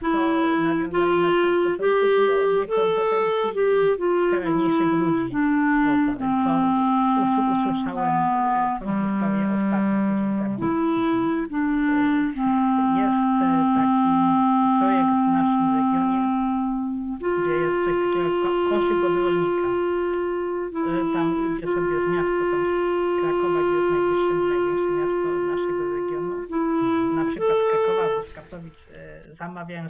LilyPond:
\new Staff \with { instrumentName = "clarinet" } { \time 4/4 \tempo 4 = 68 e'4 f'4 g'4 a'4 | g'8 f'8 e'4 d'4 c'4~ | c'4 b4 g2 | e'4 d'4 c'2~ |
c'2.~ c'8 f'8~ | f'2.~ f'8 e'8~ | e'8 f'2.~ f'8~ | f'2 e'4 a'4 | }